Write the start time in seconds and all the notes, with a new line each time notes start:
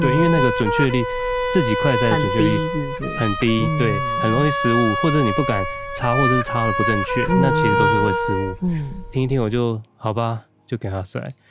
0.00 B4
0.64 A#4
0.88 B4
3.01 D#5
3.45 C#5
6.01 D5
6.45 C#5
7.07 B4
7.28 A#4